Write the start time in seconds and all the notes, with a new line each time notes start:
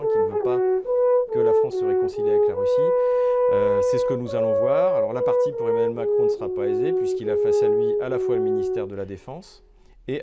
0.00 A4
0.30 G#4
0.40 F#4
0.85 B4
1.28 A4
1.69 F#4
2.12 G#4
2.53 B4
4.25 C#5
5.10 B4
5.52 A#4
5.95 G#4
6.38 F#4
7.22 G#4
8.07 F#4